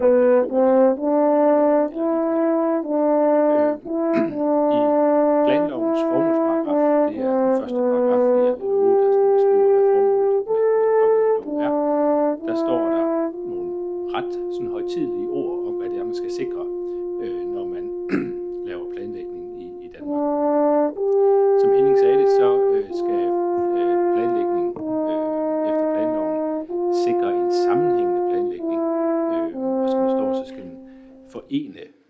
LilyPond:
\new Staff \with { instrumentName = "horn" } { \time 4/4 \tempo 4 = 63 b8 c'8 d'4 e'4 d'4 | e'8 d'4. e'4 d'8 c'8 | b4 g'2 a'4 | d'4 e'4 f'2~ |
f'1~ | f'4 d'4 g'2 | f'2 dis'2 | f'2 e'4 c'4 | }